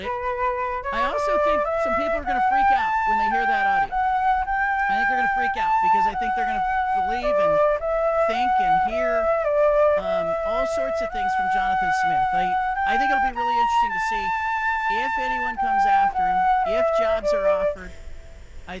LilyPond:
\new Staff \with { instrumentName = "flute" } { \time 4/4 \tempo 4 = 108 b'4. cis''8 d''4 e''4 | fis''8 g''8 a''4 g''4 fis''4 | g''2 a''4 fis''4~ | fis''4 d''4 e''4 fis''4 |
e''4 d''4 e''2 | fis''2. g''4 | ais''4 a''2. | g''4 fis''4 e''4 d''4 | }